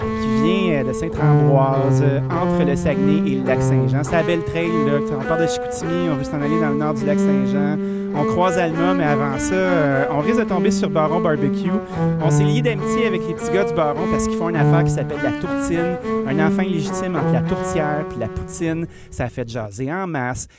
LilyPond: \new Staff \with { instrumentName = "double bass" } { \time 4/4 \tempo 4 = 103 a2 d4 c4 | f4 g4 c4 gis4 | a4 b4 c'4 a4 | g2 a8 b8 cis'8 a8 |
d'8 cis'8 b8 a8 g4 a8 g8 | fis8 e8 d4 a4 ais4 | a4 d4 d'8 cis'8 b8 a8 | g4 fis8 e8 fis2 | }